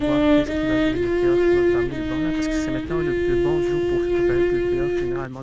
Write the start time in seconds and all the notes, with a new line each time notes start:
0.00 D4
0.47 D#4
0.94 F4
1.90 D#4
2.88 F4